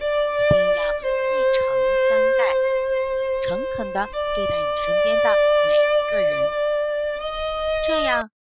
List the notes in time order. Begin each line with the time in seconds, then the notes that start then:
0.00 D5
1.02 C5
4.12 D5
7.19 D#5